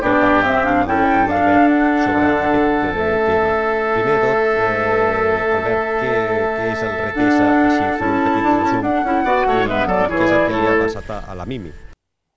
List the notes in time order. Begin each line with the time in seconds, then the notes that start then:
0.00 B3 D4 G4 D5
0.43 C4 E5
0.64 D4 F5
0.86 C#4 E4 A4 G5
1.26 D4 F5
1.68 F#5
2.11 D3
2.93 A3 C#4 E5
7.14 D4 F#5
7.98 C#4 E4 A5
8.42 D4
8.62 C#4
8.81 D4 F#5
9.03 C#4 E4
9.23 B3 F#4 D5
9.46 A3 C#5
9.64 G#3 B3 B4 E5
9.86 F#3 A4 D5
10.08 E3 E4 G#4 C#5
10.27 D5
10.49 A3 A4 C#5